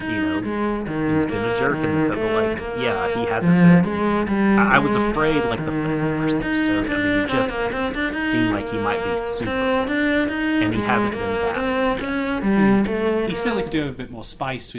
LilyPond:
\new Staff \with { instrumentName = "cello" } { \time 4/4 \tempo 4 = 140 dis'4 gis4 dis4 ais4 | dis4 a4 ais2 | f4 gis4 g4 gis4 | ais4 dis2 dis'4 |
d'4 c'8 ais8 c'8 d'8 dis'4 | ais2 c'4 d'4 | dis'4 gis4 ais4 c'4 | cis'4 g4 a4 ais4 | }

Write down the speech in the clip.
you know, he's been a jerk in the pit, but like, yeah, he hasn't been I, I was afraid like the the first episode, I mean, he just seemed like he might be super bland. And he hasn't been that yet. Hmm. He certainly could do have a bit more spice to